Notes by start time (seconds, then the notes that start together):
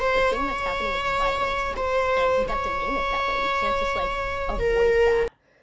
0.00 C5
0.33 C#5
1.76 C5
2.48 C#5
4.59 A#4